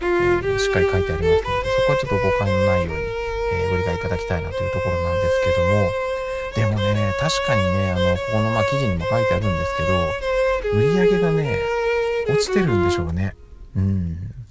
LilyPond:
\new Staff \with { instrumentName = "violin" } { \time 4/4 \tempo 4 = 147 f'4 g'2 a'8 b'8 | c''4 b'4 c''4 ais'4~ | ais'2. c''4~ | c''1 |
cis''8 c''8 cis''2~ cis''8 c''8 | cis''2 c''4 cis''4~ | cis''4 c''4 gis'2 | ais'2 gis'8 fis'8 f'4 | }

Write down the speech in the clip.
えー、しっかり書いてありますのでそこはちょっと誤解のないように、えー、ご理解いただきたいなというところなんですけどもでもね確かにねあのここのまあ記事にも書いてあるんですけど売り上げがね落ちてるんでしょうね。うん。